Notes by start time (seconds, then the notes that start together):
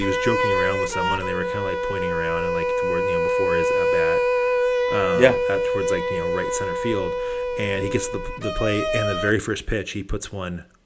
0.00 B4
0.89 A#4
1.20 B4
8.41 D#5